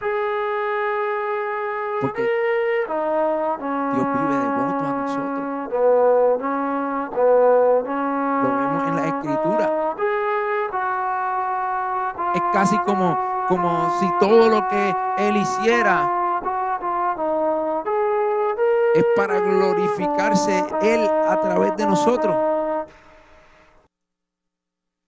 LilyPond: \new Staff \with { instrumentName = "trombone" } { \time 4/4 \tempo 4 = 84 gis'2. ais'4 | dis'4 cis'2. | b4 cis'4 b4 cis'4~ | cis'4 dis'4 gis'4 fis'4~ |
fis'4 f'4 fis'4 f'4 | fis'2 f'4 fis'8 f'8 | dis'4 gis'4 ais'4 gis'4 | d'4 dis'4. d'8 dis'4 | }